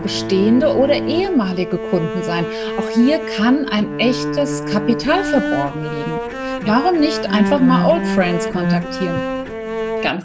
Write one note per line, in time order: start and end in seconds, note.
0.00 1.24 A2
1.24 3.77 A3
3.78 5.04 D3
5.06 5.67 D4
5.67 6.30 A#3
6.32 6.61 C4
6.61 6.93 A#3
6.97 7.26 A3
7.26 7.58 G3
7.58 7.89 F3
7.92 8.22 G3
8.22 8.53 A3
8.53 8.82 F3
8.82 9.45 C4
9.48 10.09 A3